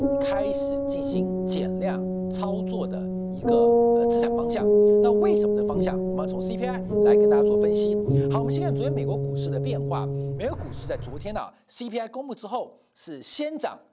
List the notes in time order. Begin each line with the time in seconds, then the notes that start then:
0.00 C#4
1.12 F#3
3.44 A#3
4.57 G#3
5.74 F#3
6.89 G#3
8.08 C#3